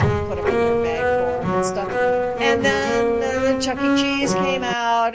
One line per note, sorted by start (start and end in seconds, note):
0.00 0.46 G#3
0.49 0.96 A#3
0.96 1.43 B3
1.43 1.90 F#3
1.91 2.37 B3
2.37 2.60 A#3
2.61 2.85 G#3
2.85 3.30 A#3
3.30 3.76 C4
3.76 4.23 C#4
4.26 4.73 F#3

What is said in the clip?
and put them in their bag for them and stuff. And then uh, the Chuck E. Cheese came out,